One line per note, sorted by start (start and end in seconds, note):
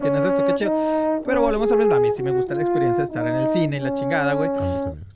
0.00 0.60 C#4
0.60 1.22 D#4
1.25 1.54 C#4
1.54 2.16 G#4
2.16 2.47 F#4
2.47 3.08 F4
3.08 3.70 D#4
3.70 4.94 C#4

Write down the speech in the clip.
tienes esto, qué chido. Pero volvemos al mismo. A mí sí me gusta la experiencia de estar en el cine y la chingada, güey. A mí también.